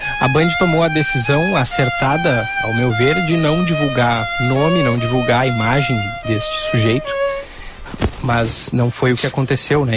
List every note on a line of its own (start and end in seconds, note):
0.00 0.39 G#5
0.39 0.80 F5
0.86 1.23 G5
1.23 1.65 G#5
1.70 2.08 F5
2.08 2.89 G5
2.89 3.29 F5
3.29 4.12 D#5
4.15 4.55 F5
4.55 4.96 C#5
4.97 5.39 D#5
5.42 6.22 F5
6.22 7.04 D#5
7.04 7.45 C#5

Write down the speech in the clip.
A Band tomou a decisão acertada, ao meu ver, de não divulgar nome, não divulgar a imagem deste sujeito. Mas não foi o que aconteceu, né?